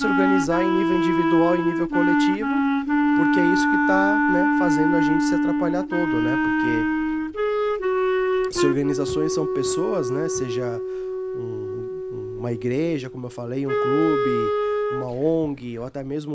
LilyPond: \new Staff \with { instrumentName = "clarinet" } { \time 4/4 \tempo 4 = 127 cis'4 e'2. | d'4 cis'4 d'2~ | d'1~ | d'8 dis'2. gis'8~ |
gis'8 fis'4. f'8 fis'4.~ | fis'1~ | fis'1~ | fis'4 gis'2. | }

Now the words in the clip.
se organizar em nível individual e nível coletivo, porque é isso que está, né, fazendo a gente se atrapalhar todo, né? Porque se organizações são pessoas, né, seja um, uma igreja, como eu falei, um clube, uma ONG, ou até mesmo